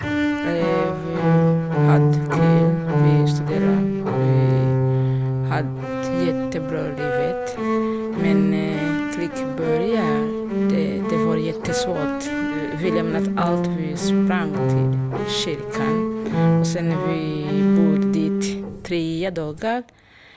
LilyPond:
\new Staff \with { instrumentName = "double bass" } { \time 4/4 \tempo 4 = 103 d'4 fis4 e4 d4 | e4 d4 g4 c4~ | c2 c'2 | b4 a4 g4 d'4 |
c'8 ais8 a4 g4 a4 | b8 cis'8 d'4 a8 g8 f4 | g4 c4 gis4 a4 | e4 fis4 g2 | }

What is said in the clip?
Eh, vi hade kul, vi studerade, vi hade jättebra livet. Men eh, krig började, det, det var jättesvårt. Vi lämnade allt, vi sprang till kyrkan. Och sen vi bodde dit tre dagar.